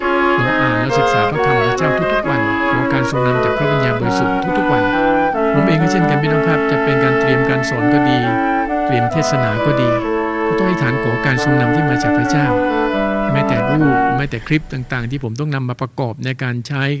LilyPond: <<
  \new Staff \with { instrumentName = "flute" } { \time 4/4 \tempo 4 = 135 cis''4 dis''4 f''4 fis''8 e''16 fis''16 | dis''4 cis''2 dis''4 | e''4 fis''2 g''4 | e''4 fis''4 e''2~ |
e''4. fis''4 g''4 fis''8~ | fis''8 e''4 d''4 cis''4.~ | cis''4. fis''2~ fis''8~ | fis''4 e''2 fis''4 | }
  \new Staff \with { instrumentName = "oboe" } { \time 4/4 gis'2 c''4 cis''4 | gis'8 c''8 gis'4. ais'8 b'4~ | b'4 ais'4 b'2 | a'1~ |
a'1~ | a'8 b'2 a'4.~ | a'1 | b'2 a'8 b'8 fis'4 | }
  \new Staff \with { instrumentName = "clarinet" } { \time 4/4 f'4 dis'4 gis'4 fis'4~ | fis'4 e'2 fis'4 | gis'4 cis'4 d'2 | cis'4 d'4 cis'2~ |
cis'4. d'4 e'4 d'8~ | d'8 b4 e'2~ e'8~ | e'4. d'2~ d'8~ | d'2 cis'8 b8 cis'4 | }
  \new Staff \with { instrumentName = "bassoon" } { \time 4/4 cis'4 c'4 ais8 gis8 ais4 | c'8 gis8 cis'8 cis8 cis'4 b8 a8 | gis4 fis4 b4 e4 | a8 g8 fis8 g8 a2~ |
a4. d'4 cis'4 d'8~ | d'8 gis2 a4.~ | a8 a,4 d4. d'8 cis'8 | b8 a8 g2 ais,4 | }
>>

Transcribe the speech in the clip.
เราอ่านแล้วศึกษาพระคำพระเจ้าทุกๆ วันขอการทรงนำจากพระวิญญาณบริสุทธิ์ทุกๆ วันผมเองก็เช่นกันพี่น้องครับ จะเป็นการเตรียมการสอนก็ดีเตรียมเทศนาก็ดีก็ต้องให้ฐานขอการทรงนำที่มาจากพระเจ้าแม้แต่รูปแม้แต่คลิปต่างๆ ที่ผมต้องนำมาประกอบในการใช้